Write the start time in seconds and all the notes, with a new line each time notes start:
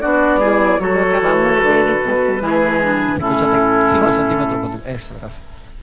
0.00 B3 D4 F#4 D5
0.39 E4 G#4
0.79 F#3 F#4 A4 C#5
1.20 E3
1.59 D3 B4
2.01 B2
2.40 E3 E4 G#4
2.82 D4
3.18 A2 C#4 E4 A4